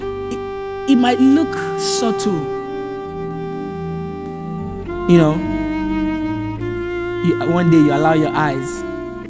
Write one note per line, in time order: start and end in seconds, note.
0.00 4.85 G4
4.85 5.27 F4
5.27 6.59 D#4
6.59 9.24 F4